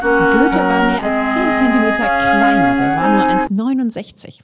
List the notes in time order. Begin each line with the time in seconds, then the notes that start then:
0.00 A#3 C#4 F#4 F#5
0.50 F#3 A#4
0.99 G#3 C4 G#4 D#5
1.98 C#4 F5
2.75 F#5
2.98 C4 D#4 G#5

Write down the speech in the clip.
Goethe war mehr als 10 Zentimeter kleiner, der war nur 1,69.